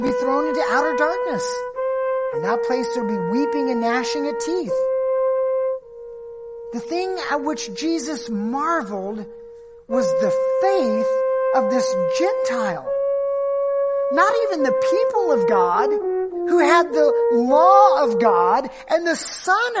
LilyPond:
\new Staff \with { instrumentName = "horn" } { \time 4/4 \tempo 4 = 103 b'2. c''4 | ais'1 | c''2 ais'2~ | ais'1~ |
ais'4 c''2.~ | c''2 cis''2~ | cis''4 c''4 ais'4 gis'8 fis'8 | f'4 ais'4 c''4 ais'4 | }